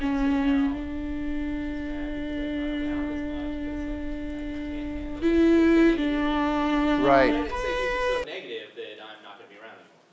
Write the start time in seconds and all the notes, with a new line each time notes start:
0.00 C#4
0.73 D4
5.22 E4
5.97 D4
7.50 B4